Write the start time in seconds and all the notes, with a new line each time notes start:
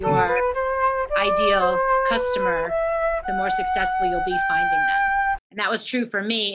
0.02 A4
0.27 B4
0.54 C5
1.09 D5
1.60 C5
2.12 B4
2.68 E5
3.22 F#5
4.29 G5